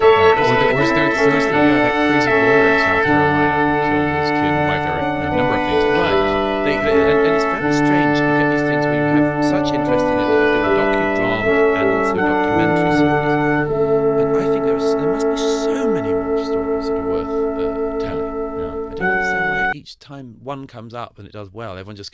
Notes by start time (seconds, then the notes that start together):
0.00 A3 A4 C#5 E5
0.35 B3 B4
0.75 C#4 E4 A4
1.14 A3 C#4
1.50 D4 F#5
2.26 A3 C#4 E5
3.03 D3 D4 F#5
4.54 D4
4.94 C#4
5.31 B3 B4
5.69 A3
6.08 G3 E5
6.84 A3 C#4 A4
7.59 D3 D4 F#5
9.10 D4
9.48 C#4
9.86 B3 B4
10.26 A3
10.62 G3 E5
11.38 A3 C#4 A4
11.80 G3
12.12 F#3 D4 F#5
12.52 E3
12.90 D3
13.67 A3 C#4 E5
18.98 F#3 F#5